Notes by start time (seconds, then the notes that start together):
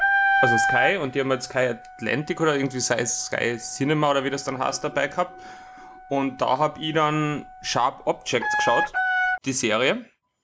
0.00 G5
0.92 F#5
8.40 G#5
8.93 F#5